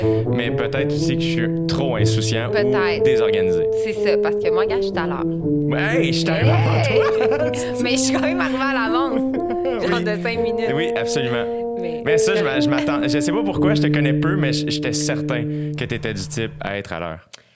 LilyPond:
\new Staff \with { instrumentName = "tuba" } { \time 4/4 \tempo 4 = 122 a,8 b,8 cis8 d8 e2 | a,4 gis4 a2 | gis4 a8 g8 f8 e8 d4 | e4 a,4 a4 b4 |
c'2 e'8 c'8 f'4 | f4 ais2.~ | ais8 a4 d'2 d8~ | d1 | }